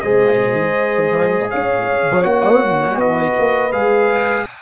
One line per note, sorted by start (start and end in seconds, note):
0.00 1.51 G#3
0.00 2.22 G#4
0.00 1.49 C5
0.00 1.48 D#5
1.49 2.24 C#4
1.49 2.96 C#5
1.49 2.23 F5
2.22 2.96 A#3
2.22 3.71 F#4
2.22 2.97 F#5
2.96 3.33 B3
2.96 4.44 B4
2.96 3.72 D#5
3.38 3.73 A#3
3.72 4.46 G#3
3.72 4.46 G#4
3.72 4.46 F5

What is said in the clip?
for no I reason sometimes. I fucking hate it. But other than that, like,